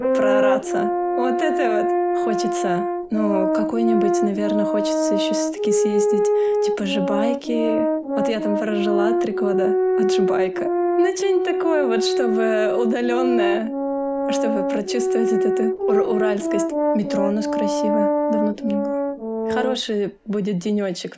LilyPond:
\new Staff \with { instrumentName = "horn" } { \time 4/4 \tempo 4 = 97 c'4 f'2.~ | f'4 dis'4 f'4 dis'4~ | dis'4 gis'2 cis'4 | dis'4 cis'8 dis'8 f'4 fis'4~ |
fis'4 f'4 fis'2~ | fis'4 f'4 cis'2 | fis'4. g'8 fis'8 e'8 d'8 cis'8 | d'2 cis'4 a4 | }